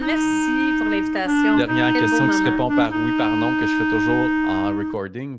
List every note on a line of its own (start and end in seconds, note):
0.00 1.22 D#4
1.23 1.65 D4
1.65 2.66 D#4
2.66 2.87 D4
2.89 4.94 D#4